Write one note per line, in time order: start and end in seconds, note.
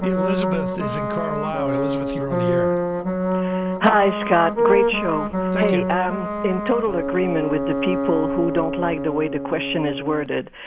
0.00 0.76 F#3
0.78 1.52 G#3
1.52 2.28 C#3
2.29 3.04 F3
3.04 3.80 F#3
3.80 4.55 G#3
4.55 4.91 A#3
4.91 5.29 G#3
5.32 6.08 F#3
6.08 6.84 G#3
6.86 10.26 C#3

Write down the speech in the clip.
Elizabeth is in Carlisle. Elizabeth, you're on the air. Hi, Scott. Great show. Thank hey, you. I'm in total agreement with the people who don't like the way the question is worded.